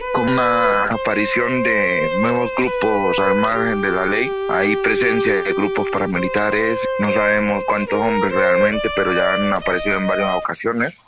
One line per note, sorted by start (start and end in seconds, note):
0.00 0.87 B4
0.92 2.64 C5
2.64 3.51 B4
3.53 6.13 G4
6.14 7.87 C5
7.87 8.30 A#4
8.30 8.72 C5
8.72 9.58 D5
9.61 10.45 D#5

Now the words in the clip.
con una aparición de nuevos grupos al margen de la ley. Hay presencia de grupos paramilitares, no sabemos cuántos hombres realmente, pero ya han aparecido en varias ocasiones.